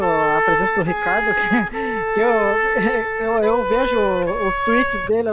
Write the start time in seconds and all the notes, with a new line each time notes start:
0.00 A4
0.85 G#4
1.73 A4
3.41 B4
4.26 C#5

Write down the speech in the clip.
a presença do Ricardo, que, que eu, eu, eu vejo os tweets dele